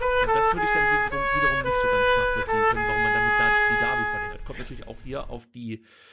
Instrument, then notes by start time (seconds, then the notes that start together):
oboe
0.00 B4
0.27 A4
0.56 G#4
1.11 C#5
1.64 B4
2.47 A4
2.74 G#4